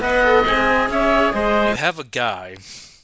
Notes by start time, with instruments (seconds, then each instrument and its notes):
0.00 cello B3, viola B4, oboe D#5, clarinet F#5
0.23 viola A4
0.46 cello C4, viola G#4, clarinet G#5
0.89 cello C#4, oboe C#5, clarinet E5
1.31 cello G#3, oboe C5, clarinet D#5